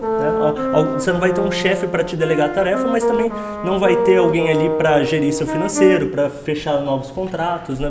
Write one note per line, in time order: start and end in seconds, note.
0.00 0.55 A3
0.55 1.06 C4
1.06 2.15 F3
2.19 2.71 F4
2.71 2.98 C4
2.99 3.26 A#3
3.28 3.82 G#3
3.82 4.36 A#3
4.36 5.45 D#3
5.45 5.72 D#4
5.74 6.00 D4